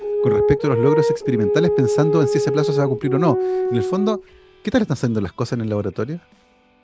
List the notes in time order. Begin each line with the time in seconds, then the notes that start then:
0.00 G#4
0.59 A#4
1.21 G#4
3.01 F#4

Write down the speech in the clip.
Con respecto a los logros experimentales, pensando en si ese plazo se va a cumplir o no. En el fondo, ¿qué tal están haciendo las cosas en el laboratorio?